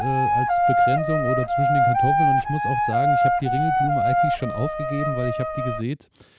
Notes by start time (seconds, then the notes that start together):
0.00 G#5
0.48 F5
0.97 D#5
1.47 F5
1.94 G5
2.44 G#5
2.92 F5
3.43 F#5
3.88 F5
4.38 D#5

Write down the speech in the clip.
als Begrenzung oder zwischen den Kartoffeln. Und ich muss auch sagen, ich habe die Ringelblume eigentlich schon aufgegeben, weil ich habe die gesät